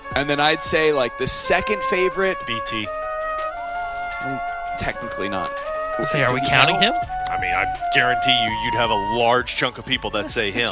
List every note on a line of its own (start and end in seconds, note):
0.03 1.43 C#5
1.43 2.11 C5
2.11 2.82 C#5
2.83 3.50 D#5
3.50 4.91 F5
4.93 5.63 C#5
5.63 6.34 D#5
6.35 7.05 F5
7.06 7.76 F#5
7.79 8.47 F5
8.47 9.18 A#5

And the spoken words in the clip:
And then I'd say, like, the second favorite. BT. Well, he's technically not. Say, are Does we counting count? him? I mean, I guarantee you, you'd have a large chunk of people that say him.